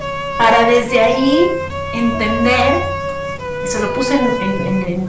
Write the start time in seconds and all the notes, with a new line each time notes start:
0.00 C#5
0.87 C5
1.69 C#5
3.38 B4